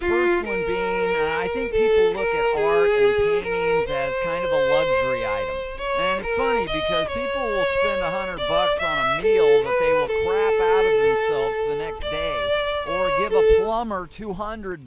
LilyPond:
\new Staff \with { instrumentName = "violin" } { \time 4/4 \tempo 4 = 140 f'4 ais'2. | a'4 ais'4 gis'2 | ais'4 c''2.~ | c''4. cis''4 ais'4 dis''8~ |
dis''8 cis''2. d''8~ | d''8 e''4 a'4 b'4 a'8~ | a'1 | d''2 cis''4 a'4 | }